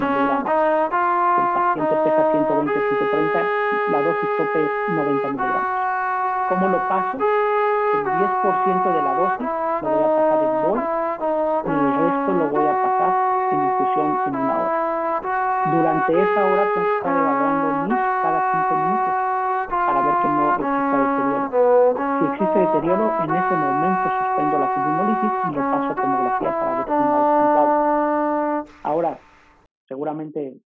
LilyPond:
\new Staff \with { instrumentName = "trombone" } { \time 4/4 \tempo 4 = 67 cis'8 dis'8 f'4 dis'4 gis'4~ | gis'2 fis'2 | gis'4 fis'4. e'8 dis'4 | e'8 dis'8 cis'4 fis'2 |
e'4 fis'4 gis'4 cis'4 | fis'2 f'4 cis'4 | b8 cis'8 dis'8 e'8 fis'2~ | fis'8 cis'8 fis'8 e'8 d'2 | }